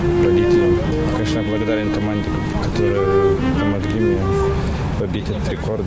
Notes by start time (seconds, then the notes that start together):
0.00 F4
0.80 D#4
2.74 F4
2.95 G4
3.39 C4
3.55 D4
3.82 D#4
3.98 F4
4.21 G4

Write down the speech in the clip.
родителям. Конечно, я благодарен команде, которые помогли мне побить этот рекорд.